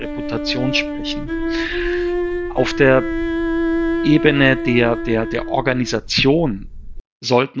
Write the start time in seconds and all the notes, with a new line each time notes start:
0.00 D4
1.26 E4
1.70 F4
2.54 E4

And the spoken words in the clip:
Reputation sprechen. Auf der Ebene der, der, der Organisation sollten